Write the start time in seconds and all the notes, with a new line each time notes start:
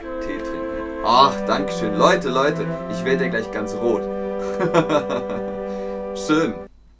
0.00 A3 C4 E4 C5
1.12 G3 B3 G4 D5
1.67 F3
2.24 E3 C4 E5
2.79 F3
3.34 G3 B3 D5